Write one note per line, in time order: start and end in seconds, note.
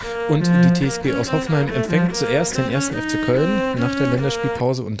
0.01 0.40 A#3
0.40 0.82 F3
0.84 1.05 A#3
1.06 1.26 C#4
1.26 1.46 C4
1.46 1.67 A#3
1.70 1.89 A3
1.89 2.09 F3
2.09 2.51 A#3
2.54 2.72 C4
2.72 2.93 C#4
2.93 3.35 D#4
3.36 3.77 C4
3.77 4.18 C#4
4.18 4.60 A#3